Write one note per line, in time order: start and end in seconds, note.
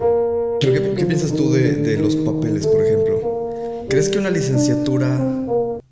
0.00 0.64 A#3
0.64 0.96 G3
0.96 1.28 F3
1.29 1.61 D#3
1.61 1.94 D3
1.95 2.60 D#3
2.61 3.22 A3
3.22 3.87 A#3
3.88 4.52 G3
4.52 5.17 D4
5.17 5.47 C4
5.47 5.79 A#3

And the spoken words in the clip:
Pero ¿qué, qué piensas tú de, de los papeles, por ejemplo? ¿Crees que una licenciatura...